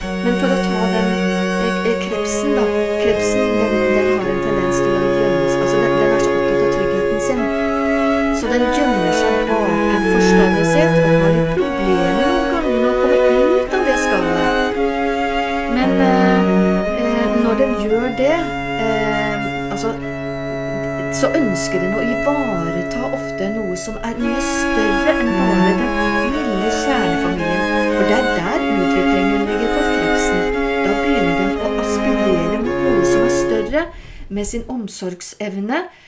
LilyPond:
<<
  \new Staff \with { instrumentName = "violin" } { \time 4/4 \tempo 4 = 57 fis''2 dis''2 | cis''2. e''4 | fis''4 gis''2 fis''4 | dis''4 gis''8 fis''8 f''4 dis''4~ |
dis''4 f''2 e''4~ | e''2. gis''4 | a''8 gis''8 fis''4 gis''8 fis''8 f''4 | fis''4 f''4 dis''4 cis''4 | }
  \new Staff \with { instrumentName = "violin" } { \time 4/4 cis''2. c''4 | gis'1 | b'4. a'8 b'4 cis''4 | b'4 gis'2 ais'4 |
gis'1~ | gis'2. cis''4~ | cis''2 c''4 gis'4~ | gis'1 | }
  \new Staff \with { instrumentName = "viola" } { \time 4/4 ais'2 gis'4. fis'8 | f'2. cis'4 | dis'4 e'2 cis'4 | fis'4 dis'4 cis'2 |
c'4 cis'2.~ | cis'2. e'4~ | e'4 dis'8 cis'8 dis'4 cis'4 | dis'4 cis'4 c'4 f'4 | }
  \new Staff \with { instrumentName = "cello" } { \time 4/4 fis2 gis4 gis,4 | cis2. cis'4 | b8 a8 gis8 fis8 e4 ais4 | b4 c'4 cis'4 fis4 |
gis4 cis2.~ | cis2. cis'4 | fis8 gis8 a4 gis4 cis'4 | c'4 cis'4 gis4 cis4 | }
>>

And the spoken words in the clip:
Men for å ta den eh, eh, krepsen, da. Krepsen den, den har en tendens til å gjemme seg Altså, den, den er så opptatt av tryggheten sin. Så den gjemmer seg bakenfor skallet sitt og har litt problemer noen ganger med å komme ut av det skallet. Men eh, eh, når den gjør det eh, Altså så ønsker den å ivareta ofte noe som er mye større enn bare den lille kjernefamilien. For det er der utviklingen ligger for krepsen. Da begynner den å aspirere mot noe som er større, med sin omsorgsevne,